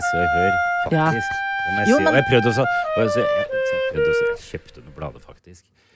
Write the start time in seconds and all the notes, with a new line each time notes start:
0.00 F5
0.91 G5
2.62 F5
2.83 D#5
3.02 D5
3.48 C5
3.93 A#4